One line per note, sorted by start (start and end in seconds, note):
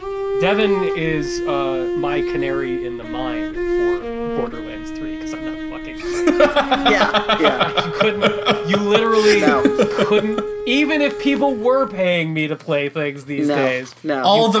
0.00 1.00 G4
1.00 3.00 F4
3.03 3.53 D#4
3.55 4.01 F4
4.01 4.51 A#3
4.52 6.02 D#4
6.02 6.52 F4
6.54 7.02 C#4
7.02 12.02 G#4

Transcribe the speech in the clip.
Devin is uh, my canary in the mine for Borderlands 3 because I'm not fucking. yeah yeah You couldn't. You literally No. couldn't. Even if people were paying me to play things these no days, no All the